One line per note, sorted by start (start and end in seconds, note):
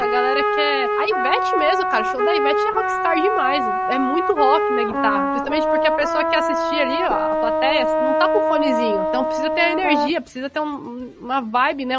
0.00 1.09 G#4
1.10 2.18 F#4
2.18 2.72 G#4
2.73 4.35 F#4
4.35 4.90 G#4
4.92 5.46 C#4
5.49 6.00 D#4
6.00 7.10 E4
7.12 9.82 D#4
9.82 10.10 D4